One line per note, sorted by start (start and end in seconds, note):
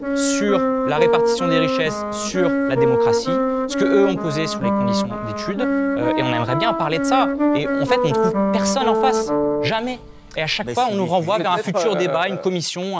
0.00 0.46 C#4
0.46 0.93 C4
0.95 1.37 A#3
1.37 1.83 C4
1.84 2.30 G#3
2.33 2.74 C#4
2.74 3.21 A#3
3.24 3.68 C4
3.68 4.14 C#4
4.14 4.60 G#3
4.60 5.07 G3
5.08 5.54 G#3
5.55 6.00 C#4
6.00 6.46 D#4
6.46 6.91 E4
6.91 7.37 C#4
7.37 7.60 D4
7.63 7.85 C#4
7.85 8.08 B3
8.08 8.31 A3
8.32 8.78 G3
8.78 9.24 A3
9.25 9.71 D3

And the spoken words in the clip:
sur la répartition des richesses, sur la démocratie, ce que eux ont posé sur les conditions d'études, euh, et on aimerait bien parler de ça. Et en fait, on trouve personne en face. Jamais. Et à chaque Mais fois, on nous renvoie vers un futur euh, débat, une commission,